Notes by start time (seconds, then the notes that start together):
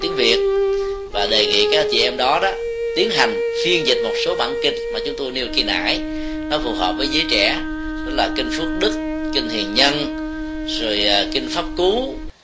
0.00 G4
1.12 G#4
2.20 A#4
5.43 D#4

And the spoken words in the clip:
tiếng Việt và đề nghị các chị em đó đó tiến hành phiên dịch một số bản kinh mà chúng tôi nêu khi nãy. Nó phù hợp với giới trẻ đó là kinh phước đức kinh hiền nhân rồi à, kinh pháp cú